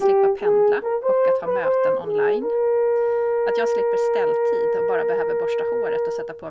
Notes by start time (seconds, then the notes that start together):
0.00 G4
0.41 G#4
0.82 A#4
1.02 C5
1.44 B4
1.61 C5
2.03 G#4
2.41 A#4